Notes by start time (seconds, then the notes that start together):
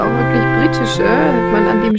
0.00 C3 E4 G4 C5
0.94 F3 F4 A4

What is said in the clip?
auch wirklich britische, hat man an dem